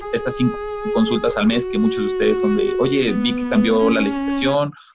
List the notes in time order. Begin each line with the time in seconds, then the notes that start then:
0.00 G#4
1.52 F#4
3.05 B3
3.78 C#4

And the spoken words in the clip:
estas cinco consultas al mes que muchos de ustedes son de, oye, vi que cambió la legislación,